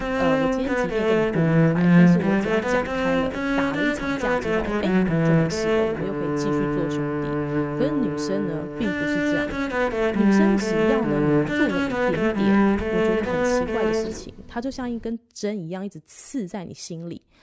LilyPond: \new Staff \with { instrumentName = "cello" } { \time 4/4 \tempo 4 = 136 c'4. b8 a4 e4 | f4 g8 a8 b8 c'4 cis'8~ | cis'8 d'8 cis'8 b8 a8 gis8 fis8 e8~ | e8 a4 d2~ d8~ |
d1 | d'4. cis'8 b8 a8 g4 | a4 d4 d'8 cis'8 b8 a8 | g4 a4 b4 a4 | }